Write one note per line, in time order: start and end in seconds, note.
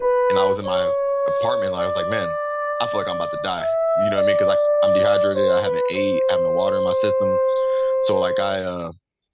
0.00 0.59 B4
0.62 1.77 C#5
1.77 3.55 D5
3.56 4.16 E5
4.16 5.34 D5
5.35 5.63 C5
5.63 5.93 B4
5.94 8.61 C5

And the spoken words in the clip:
and I was in my apartment. like I was like, man, I feel like I'm about to die. You know what I mean? Because like I'm dehydrated. I haven't ate. I have no water in my system. So like I uh,